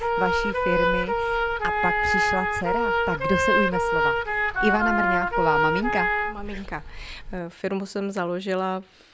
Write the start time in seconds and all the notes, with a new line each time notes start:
0.00 A#4
0.53 B4
1.07 A#4
1.60 G#4
2.64 A#4
3.19 C5
3.72 A#4
4.25 G#4
4.54 F#4
4.79 F4
5.31 A#4
5.82 G#4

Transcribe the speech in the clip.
vaší firmy a pak přišla dcera. Tak kdo se ujme slova? Ivana Mrňávková, maminka. Maminka. Eh, firmu jsem založila